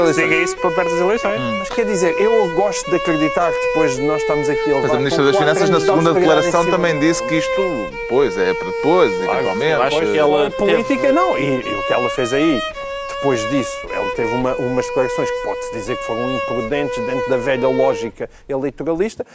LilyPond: \new Staff \with { instrumentName = "violin" } { \time 4/4 \tempo 4 = 106 fis'4 b'4 cis''4 b'4~ | b'4 cis''4 b'4 a'4~ | a'4 g'2 c''8 b'8 | c''2 ais'2~ |
ais'2~ ais'8 c''4.~ | c''8 cis''4 dis''4 cis''4.~ | cis''8 b'8 ais'8 b'2~ b'8 | cis''4. b'4. ais'4 | }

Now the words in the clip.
que se diga isso para perto das eleições. Hum. Mas quer dizer, eu gosto de acreditar que depois de nós estamos aqui a levar Mas a Ministra das Finanças, na segunda declaração, também disse que isto, pois, é para depois, eventualmente. eu acho que ela- Ela política, teve- não. E, e o que ela fez aí, depois disso, ela teve uma, umas declarações que pode-se dizer que foram imprudentes dentro da velha lógica eleitoralista,